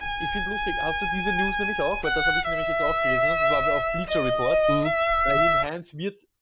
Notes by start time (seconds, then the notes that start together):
0.00 G#5
2.04 F#5
2.44 E5
4.08 D#5
4.84 E5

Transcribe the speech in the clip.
ich finde lustig, hast du diese News nämlich auch, weil das habe ich nämlich jetzt auch gelesen, das war auf Bleacher Report, Mhm. Raheem Heinz wird,